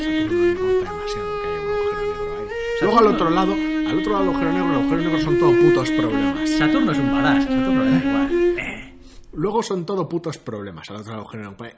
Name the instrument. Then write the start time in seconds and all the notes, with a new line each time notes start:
viola
0.00 D#4
0.29 F4
0.56 F#4
0.86 G#4
2.50 A#4
3.08 D#4
4.16 C#4
4.99 D#4
5.27 F4
5.81 D#4
6.10 C#4
6.34 D#4
6.91 C#4
7.46 C4
8.01 C#4
8.29 F4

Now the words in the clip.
Saturno no le importa demasiado que haya un agujero negro ahí. Luego al otro lado, al otro lado del agujero negro, el agujero negro son todo putos problemas. Saturno es un badass, a Saturno le da igual. Eh, Luego son todo putos problemas al otro lado del agujero negro.